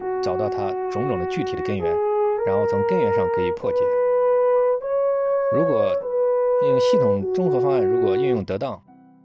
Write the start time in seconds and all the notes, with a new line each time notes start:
0.00 F#4
1.79 G#4
2.38 A#4
3.62 B4
4.81 C#5
6.01 B4
7.20 F#4